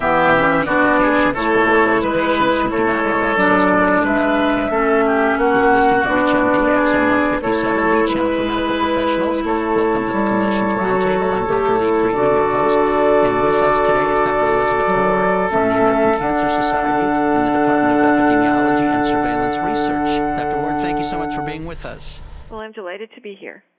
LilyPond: <<
  \new Staff \with { instrumentName = "flute" } { \time 4/4 \tempo 4 = 89 e''4 d''4 cis''4 b'4 | cis''4 d''4 e''2 | fis''4 d''2 cis''4 | b'2 cis''2~ |
cis''2 d''2~ | d''2. e''4 | fis''1~ | fis''1 | }
  \new Staff \with { instrumentName = "oboe" } { \time 4/4 g'4 fis'8 gis'8 a'4 b'4 | a'2 b'4 a'8 g'8 | fis'2 gis'4 a'4 | b'2 a'2~ |
a'1~ | a'1~ | a'1~ | a'1 | }
  \new Staff \with { instrumentName = "clarinet" } { \time 4/4 b8 cis'8 d'4 e'2~ | e'4 d'2 cis'4~ | cis'4 d'2 e'4~ | e'1 |
fis'4 g'8 e'8 fis'2~ | fis'2. cis'4 | d'1~ | d'1 | }
  \new Staff \with { instrumentName = "bassoon" } { \time 4/4 e4 b4 a4 gis4 | a8 gis8 fis4 gis4 a4 | ais4 b2 a4 | gis2 a4 g4 |
fis4 a4 d2~ | d2 fis4 a4 | d'4 d2.~ | d1 | }
>>